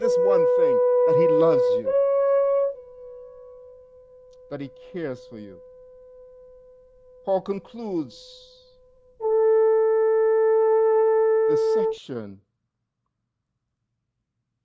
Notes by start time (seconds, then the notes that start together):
0.00 B4
1.84 C#5
2.75 B4
9.20 A4